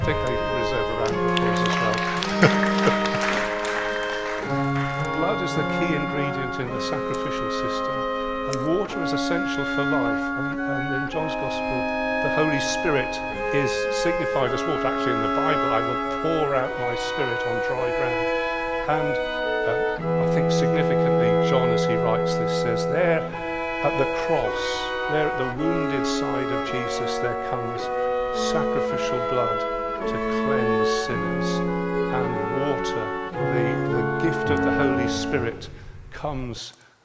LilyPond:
<<
  \new Staff \with { instrumentName = "oboe" } { \time 4/4 \tempo 4 = 54 c''4 cis''4 dis''4 c''4 | f''2 dis''2 | f''4. fis''8 gis''2~ | gis''4 e''2 fis''4 |
gis''4 fis''4 e''2~ | e''4 gis''4 fis''4 e''4~ | e''4 dis''4 e''4 cis''4~ | cis''8 b'8 a'4 gis'8 fis'4. | }
  \new Staff \with { instrumentName = "violin" } { \time 4/4 gis'2 ais'4 gis'4~ | gis'1~ | gis'1 | c''4 cis''2 b'4~ |
b'4. a'8 gis'2~ | gis'4 b'2 cis''4~ | cis''4 b'2 a'4 | gis'4. fis'8 f'4 cis'4 | }
  \new Staff \with { instrumentName = "trombone" } { \time 4/4 dis'4 f'4 dis'2 | cis'2 c'2 | cis'2 dis'2 | gis'2. fis'4 |
e'4 dis'4 b2~ | b4 e'4 fis'4 gis'4 | fis'2 e'4. fis'8 | cis'2 b8 a4. | }
  \new Staff \with { instrumentName = "double bass" } { \time 4/4 gis4 f4 g4 gis4 | cis8 dis8 f8 fis8 gis2 | cis'2 c'2 | gis4 cis'2 dis'4 |
e'4 b4 e2~ | e4 e'4 dis'4 cis'4 | ais4 b8 a8 gis4 a4 | f4 fis4 cis4 fis,4 | }
>>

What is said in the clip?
think they reserve a round of applause as well. Blood is the key ingredient in the sacrificial system, and water is essential for life. And, and in John's Gospel, the Holy Spirit is signified as water. Actually, in the Bible, I will pour out my spirit on dry ground. And uh, I think significantly, John, as he writes this, says, There at the cross, there at the wounded side of Jesus, there comes sacrificial blood to cleanse sinners, and water, the, the gift of the Holy Spirit, comes,